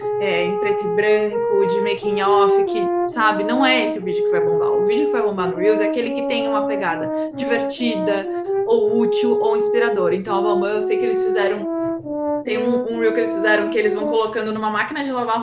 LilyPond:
\new Staff \with { instrumentName = "horn" } { \time 4/4 \tempo 4 = 135 gis'2. ais'4~ | ais'8 gis'8 g'4 f'4 dis'4~ | dis'4 gis'2. | fis'8 dis'4 cis'2 dis'8~ |
dis'8 cis'4 dis'4 f'8 g'8 gis'8~ | gis'2. f'4 | fis'2 e'4 d'4 | b4 e'2 fis'8 d'8 | }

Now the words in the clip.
é, em preto e branco, de making off, que, sabe, não é esse o vídeo que vai bombar. O vídeo que vai bombar no Reels é aquele que tem uma pegada divertida, ou útil, ou inspiradora. Então, a Bambam, eu sei que eles fizeram tem um, um reel que eles fizeram que eles vão colocando numa máquina de lavar